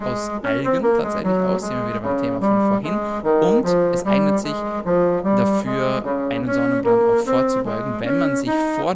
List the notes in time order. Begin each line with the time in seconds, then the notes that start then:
0.00 G#3
0.43 C#4
0.64 C4
0.82 A#3
1.03 G#3
1.23 F#3
1.60 G#3
2.02 C#3
2.40 G3
2.83 G#3
3.22 D#3
3.63 F3
4.04 G3
4.42 G#3
4.84 F3
5.23 G3
5.65 G#3
6.03 C#3
6.46 C#4
6.83 A#3
7.25 C4
7.64 G#3
8.03 C#4
8.46 D#4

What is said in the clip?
aus Algen tatsächlich aus, sind wir wieder beim Thema von vorhin, und es eignet sich dafür, einen Sonnenbrand auch vorzubeugen, wenn man sich vor